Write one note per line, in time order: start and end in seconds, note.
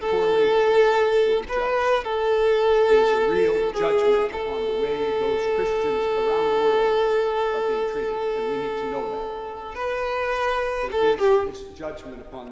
0.00 1.43 A4
1.48 2.04 B4
2.04 3.72 A4
3.72 4.29 G#4
4.31 9.74 A4
9.75 10.89 B4
10.91 11.18 A4
11.18 11.47 G4